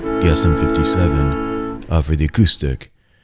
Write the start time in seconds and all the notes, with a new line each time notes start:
0.00 A2 E3 C#4 A4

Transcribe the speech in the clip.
the SM57, uh, for the acoustic.